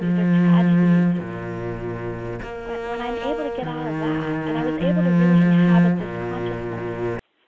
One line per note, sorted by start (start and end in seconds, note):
0.00 1.19 F3
1.19 2.39 A#2
2.42 3.62 A#3
3.62 4.79 D#3
4.79 5.99 F3
5.99 7.19 A#2